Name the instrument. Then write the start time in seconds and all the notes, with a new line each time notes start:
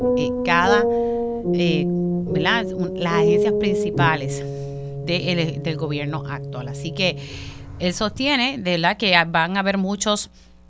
tuba
0.00 B3
0.63 A#3
1.43 F3
2.28 F#3
3.09 G#3
3.95 C#3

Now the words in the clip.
eh, cada, ¿verdad? las agencias principales del gobierno actual. Así que él sostiene, de verdad, que van a haber muchos